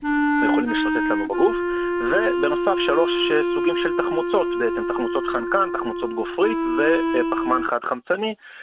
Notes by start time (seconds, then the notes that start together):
0.02 D4
0.64 D#4
1.29 F4
6.40 E4